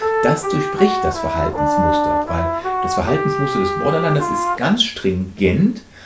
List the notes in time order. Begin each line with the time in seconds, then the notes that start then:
0.00 A4
0.42 G4
0.77 F#4
1.14 E4
1.56 D4
2.26 E4
2.63 F#4
3.06 G4
4.19 F4